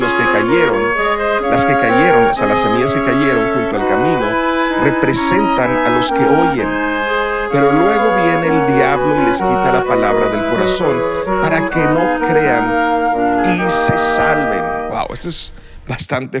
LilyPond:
<<
  \new Staff \with { instrumentName = "flute" } { \time 4/4 \tempo 4 = 128 cis''2 dis''4 f''4 | g''4 gis''4 e''2 | fis''4 gis''2 ais''4 | gis''4 g''4 gis''2 |
f''2 fis''4 gis''4 | fis''4 dis''4 e''8 dis''8 cis''4~ | cis''4 dis''8 f''8 fis''4 f''4~ | f''4 dis''2. | }
  \new Staff \with { instrumentName = "oboe" } { \time 4/4 gis'4 ais'8 cis''4 c''8 cis''4~ | cis''4 dis''4 cis''2 | b'2. cis''8 dis''8 | e''4 ais'4 c''2 |
cis''2. b'4 | ais'4 b'2. | ais'8 gis'8 fis'8 gis'8 ais'2~ | ais'8 gis'8 g'2. | }
  \new Staff \with { instrumentName = "clarinet" } { \time 4/4 f'2 gis'2 | ais'4 gis'2 a'4 | fis'4 e'2. | dis'4 cis'4 dis'4 gis'4~ |
gis'2 cis'8 fis'4 f'8 | fis'2 e'8 fis'8 gis'4 | fis'8 e'8 dis'2. | d'4 ais2. | }
  \new Staff \with { instrumentName = "bassoon" } { \time 4/4 cis'8 c'8 ais4 gis4 cis'4 | c'8 ais8 c'4 cis'2 | dis'4 e'4 dis'4 cis'4 | b4 ais4 gis2 |
cis'4 b4 ais4 b8 cis'8 | fis4 b8 ais8 gis8 fis8 e4 | fis4 b4 ais8 gis8 ais4 | ais,4 dis2. | }
>>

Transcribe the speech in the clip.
los que cayeron las que cayeron, o sea, las semillas que cayeron junto al camino, representan a los que oyen. Pero luego viene el diablo y les quita la palabra del corazón para que no crean y se salven. Wow, esto es bastante